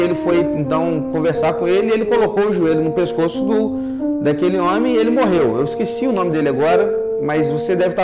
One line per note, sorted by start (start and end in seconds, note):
0.00 0.32 D#4
0.34 0.64 D4
0.64 1.31 C4
1.33 2.00 A#3
2.00 2.67 G#3
2.68 3.33 A#3
3.33 3.99 C4
3.99 4.65 D4
4.65 5.32 D#4
5.33 6.66 A#3
6.67 7.32 A3
7.32 7.97 A#3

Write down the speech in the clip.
ele foi então conversar com ele e ele colocou o joelho no pescoço do, daquele homem e ele morreu. Eu esqueci o nome dele agora, mas você deve estar